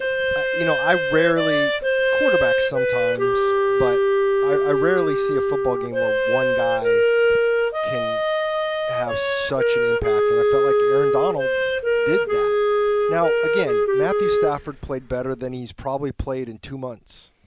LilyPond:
\new Staff \with { instrumentName = "clarinet" } { \time 4/4 \tempo 4 = 132 c''2. d''4 | c''2 b'4 g'4~ | g'1~ | g'4 c''2 ais'4~ |
ais'4 dis''2. | cis''4 ais'4 gis'2~ | gis'4 c''4 ais'4 gis'4~ | gis'4 ais'4 gis'8 g'8 gis'4 | }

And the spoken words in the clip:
Uh, you know, I rarely quarterbacks sometimes, but I, I rarely see a football game where one guy can have such an impact, and I felt like Aaron Donald did that. Now, again, Matthew Stafford played better than he's probably played in two months.